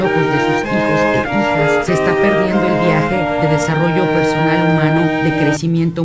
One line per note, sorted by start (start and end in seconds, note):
0.00 0.61 D#4
0.00 0.31 G4
0.00 0.64 A#4
0.00 0.64 G5
0.32 0.63 F4
0.61 1.23 G#3
0.61 1.25 D#4
0.61 1.25 C5
0.61 1.24 G#5
1.24 1.87 A#3
1.24 1.86 D4
1.24 1.56 A#4
1.24 1.86 F5
1.56 1.86 G#4
1.86 2.17 C4
1.86 3.09 D#4
1.86 2.48 G4
1.86 2.48 D#5
2.17 2.48 A#3
2.49 3.10 G#3
2.49 3.11 C5
2.49 3.73 F5
3.09 3.72 A#3
3.09 3.71 D4
3.09 5.57 A#4
3.72 4.96 D#3
3.72 5.28 D#4
3.72 5.57 G5
4.98 5.57 D#4
5.29 5.57 D4